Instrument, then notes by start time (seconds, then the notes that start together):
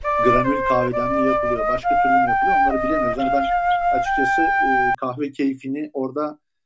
flute
0.03 D5
0.44 C5
0.92 D5
1.56 D#5
1.83 F5
2.26 G5
2.69 D#5
3.16 F5
4.04 G5